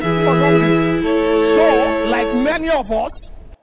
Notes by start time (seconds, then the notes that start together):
0.00 E3 E4 G#4 E5
1.02 A3 A4 C#5